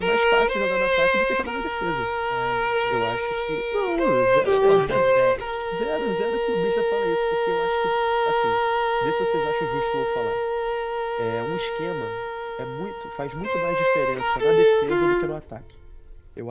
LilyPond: \new Staff \with { instrumentName = "violin" } { \time 4/4 \tempo 4 = 125 ais'4 c''2 ais'4~ | ais'1~ | ais'16 c''4 g'4 c''4 ais'8.~ | ais'1~ |
ais'1~ | ais'1~ | ais'1 | c''4. ais'8 a'4 f'4 | }